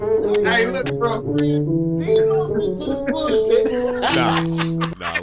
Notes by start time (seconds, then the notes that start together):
0.00 A3
0.22 G#3
0.42 F#3
0.83 C#3
1.26 D3
1.66 E3
2.05 A3
2.49 G#3
2.64 F#3
2.87 C#4
3.29 A3
3.70 B3
4.09 E3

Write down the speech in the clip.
And now you Hey, bring look, back bro. your friend Debo into this bullshit. Nah, nah.